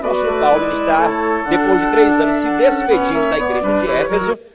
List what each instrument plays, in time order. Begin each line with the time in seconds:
0.00 bassoon B3, clarinet F#4, oboe B4, flute D5
0.27 bassoon A3
0.50 bassoon G#3, clarinet E4
0.96 bassoon A3, oboe A4, flute C#5
1.44 bassoon D3, clarinet D4, flute F#5
1.97 bassoon D4
2.18 flute E5
2.43 flute F#5
2.63 bassoon C#4
2.88 bassoon B3, clarinet C#4, oboe C#5
3.12 bassoon A#3, flute E5
3.37 bassoon B3, clarinet B3, flute D5
3.62 bassoon G3, clarinet D4, oboe B4
3.84 bassoon E3, clarinet G4, flute C#5
4.08 bassoon F#3, clarinet F#4, oboe A#4